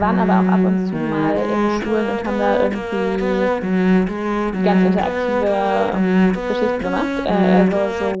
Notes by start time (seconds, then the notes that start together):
0.01 F#3
0.92 D#3
1.35 G#3
1.84 A#3
2.25 B3
2.74 A#3
3.19 B3
3.61 F#3
4.07 G#3
4.53 F#3
5.01 B3
5.47 A#3
5.92 F#3
6.34 B3
6.82 C#4
7.28 F#3
7.71 A#3